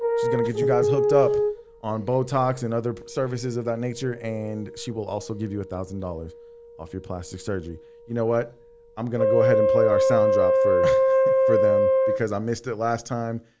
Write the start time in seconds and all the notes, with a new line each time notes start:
0.00 A#4
0.54 G#4
1.54 A#4
9.17 C5